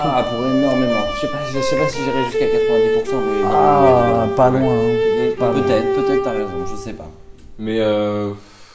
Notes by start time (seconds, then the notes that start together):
0.00 D5
1.53 C5
1.93 A#4
2.32 A4
3.05 G4
4.61 A4
5.36 G4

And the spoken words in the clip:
Ah, pour énormément. Je sais pas, je sais pas si j'irai jusqu'à 90%, mais énormément, Ah, évidemment. pas Ouais. loin. hein. Mm. Pas loin. Peut-être, peut-être t'as raison, je sais pas. Mais euh,